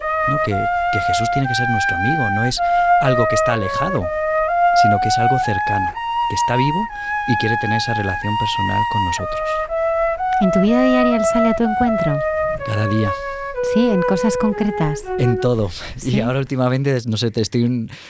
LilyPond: \new Staff \with { instrumentName = "flute" } { \time 4/4 \tempo 4 = 124 dis''4 f''2 g''4~ | g''4~ g''16 f''4 dis''4 cis''8.~ | cis''16 dis''4 f''4 fis''4 gis''8.~ | gis''16 ais''2 gis''4.~ gis''16~ |
gis''4 ais''2 dis''4 | e''4 fis''8 e''8 dis''4 e''4 | fis''8 e''8 dis''4 cis''2 | b'2 gis'4 fis'4 | }